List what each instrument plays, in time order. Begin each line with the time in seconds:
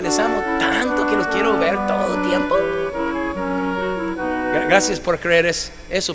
0.00 bassoon D4, clarinet F#4, oboe A4, flute F#5
0.40 bassoon C#4, clarinet E4
0.81 bassoon B3, clarinet D4, oboe F#4, flute D5
1.26 bassoon A3, clarinet C#4
1.66 bassoon G3, clarinet B3, oboe B4
2.06 bassoon F#3, clarinet D4
2.48 bassoon E3, clarinet G4, flute C#5
2.91 bassoon C#3, clarinet E4, oboe A#4
3.13 oboe G#4
3.34 bassoon F#3, clarinet C#4, oboe A#4
3.77 clarinet F#4
3.96 clarinet E4
4.15 bassoon B2, clarinet D#4, oboe F#4, flute B4